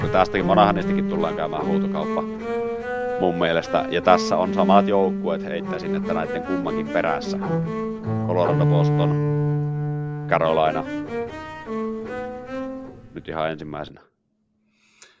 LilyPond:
\new Staff \with { instrumentName = "double bass" } { \time 4/4 \tempo 4 = 149 gis4 f4 g4 gis4 | g4 a4 ais4 b4~ | b4 c'4 a4 g4~ | g2 fis8 g8 a8 b8 |
cis'8 a8 d'8 b8 g8 e8 a4 | a,4 d2.~ | d2 ais8 c'8 d'8 ais8 | dis'4 a4 b4 c'4 | }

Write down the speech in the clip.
kuin tästäkin, monahan niistäkin tullaan käymään huutokauppa mun mielestä. Ja tässä on samat joukkueet heittäisin, että näiden kummankin perässä. Colorado, Boston, Carolina. Nyt ihan ensimmäisenä.